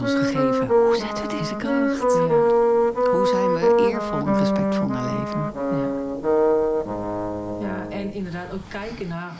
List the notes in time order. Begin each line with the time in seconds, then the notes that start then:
0.00 C#4
0.33 C4
0.68 A#3
0.98 G#3
1.62 C#4
1.99 B3
2.28 A#3
2.94 B3
3.60 A#3
3.91 G#3
4.24 G3
4.87 G#3
5.53 C#3
6.22 D#3
6.84 G#2